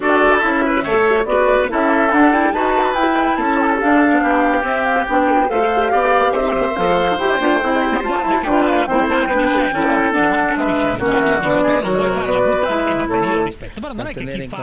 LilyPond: <<
  \new Staff \with { instrumentName = "flute" } { \time 4/4 \tempo 4 = 142 d''4 e''2 d''4 | e''4 fis''8 g''8 a''4 g''4 | a''4 f''2 e''8 f''8 | g''4 f''2 e''4 |
f''4 g''2 a''4 | g''8 f''8 g''8 a''16 g''2~ g''16 | fis''4 e''4 fis''8 e''8 d''4 | cis''4 d''4 e''4 cis''4 | }
  \new Staff \with { instrumentName = "oboe" } { \time 4/4 a'4. b'8 cis''4 b'4 | a'2 b'2 | a'2 g'2~ | g'4 c''4 d''4 c''4~ |
c''1 | b'4 c''4 b'4 a'4~ | a'4 b'4 fis'4. gis'8 | ais'4 b'2 a'4 | }
  \new Staff \with { instrumentName = "clarinet" } { \time 4/4 fis'4 e'4 a'4 fis'4 | e'4 d'8 e'8 fis'4 e'4~ | e'4 d'2 c'4 | d'4 a'4 g'2 |
a'4 g'8 f'8 e'4 f'8 e'8 | f'4 e'4 d'4 e'4 | d'2 cis'4 d'4 | fis'2 e'2 | }
  \new Staff \with { instrumentName = "bassoon" } { \time 4/4 d'4 cis'4 a4 b4 | cis'4 d'4 dis'4 e'4 | cis'4 d'4 b4 c'4 | b4 a4 b4 c'4 |
f4 e'8 d'8 c'4 f'8 e'8 | d'4 c'4 b4 cis'4 | d'4 gis4 ais4 b4 | fis4 b4 gis4 a4 | }
>>